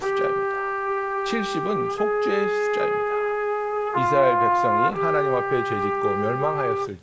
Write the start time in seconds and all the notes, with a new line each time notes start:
0.01 G4
1.97 G#4
3.93 F4
4.92 G4